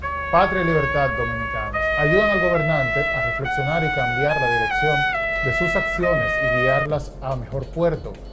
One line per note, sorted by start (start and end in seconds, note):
0.02 1.73 C#5
1.73 2.54 D#5
2.54 3.40 E5
3.44 4.29 F#5
4.29 4.71 G#5
4.71 5.13 F#5
5.13 5.99 E5
6.02 6.86 D#5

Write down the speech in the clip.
Patria y libertad dominicanos ayudan al gobernante a reflexionar y cambiar la dirección de sus acciones y guiarlas a mejor puerto